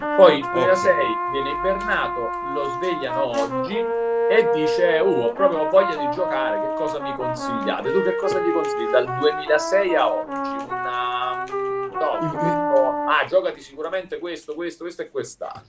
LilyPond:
\new Staff \with { instrumentName = "trombone" } { \time 4/4 \tempo 4 = 146 d'4 f'2.~ | f'2.~ f'8 dis'8 | cis'8 c'8 ais2.~ | ais4 cis'8 dis'8 f'8 d'8 dis'4~ |
dis'4 cis'8 dis'8 cis'4 ais'4 | gis'2 fis'4 e'4 | dis'4 cis'4 fis'2 | g'4 fis'8 e'8 d'2 | }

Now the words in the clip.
Poi il 2006 Ok. viene ibernato, lo svegliano oggi e dice, uh, ho proprio voglia di giocare, che cosa mi consigliate? Tu che cosa gli consigli dal 2006 a oggi? Una, un top, Il- il- tipo, ah, giocati sicuramente questo, questo, questo e quest'altro.